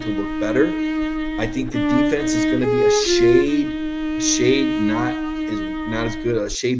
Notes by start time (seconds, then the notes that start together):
0.00 D#4
1.73 D4
2.17 D#4
2.61 G#4
3.05 F4
3.47 D#4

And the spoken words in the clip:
to look better. I think the defense is going to be a shade, a shade not is not as good, a shade